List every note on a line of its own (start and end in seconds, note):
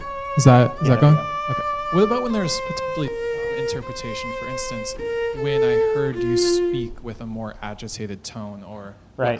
0.00 0.76 C#5
0.76 2.29 D5
2.29 3.04 C5
3.04 3.81 A#4
3.81 4.97 C5
4.99 5.36 A#4
5.36 6.13 A4
6.14 6.91 F4